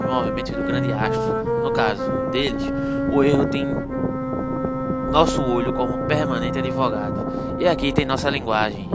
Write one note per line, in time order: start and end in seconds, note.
0.00 0.48 C4
0.50 0.99 C#4
1.00 1.44 A3
1.44 1.92 A#3
1.97 2.45 C4
2.45 3.88 C#4
3.88 8.27 C4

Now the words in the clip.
os movimentos do grande astro. No caso deles, o erro tem nosso olho como permanente advogado. E aqui tem nossa linguagem.